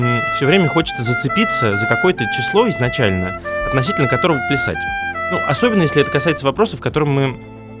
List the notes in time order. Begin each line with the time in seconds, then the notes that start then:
0.00 E5
0.42 F5
0.87 G5
1.05 F5
1.28 E5
1.70 F5
2.16 G5
2.56 E5
3.43 D5
3.86 E5
4.30 F5
4.73 G5
5.14 E5
5.57 D5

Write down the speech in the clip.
все время хочется зацепиться за какое-то число изначально, относительно которого плясать. Ну, особенно если это касается вопросов, в котором мы